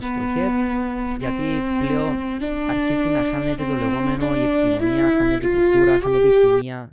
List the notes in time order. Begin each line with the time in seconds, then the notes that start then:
0.00 B3
1.21 C4
2.41 D4
3.58 C4
4.21 D4
4.80 E4
5.42 F4
6.01 G4